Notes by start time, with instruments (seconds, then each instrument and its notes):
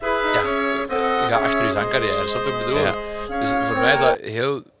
0.00 bassoon E4, clarinet G#4, oboe B4, flute E5
0.23 bassoon D#4
0.43 bassoon C#4, oboe C#5
0.88 bassoon C4, clarinet A4, oboe D#5, flute F#5
1.30 bassoon C#4, clarinet G#4, oboe C#5, flute E5
1.74 bassoon G#3, oboe C5, flute D#5
3.28 bassoon C#4, oboe C#5, flute F5
3.72 bassoon C4, clarinet A#4, flute G5
3.92 bassoon A#3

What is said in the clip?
ja, eh, ga achter je zangcarrière. Snap wat ik bedoel? Ja. Dus voor mij is dat heel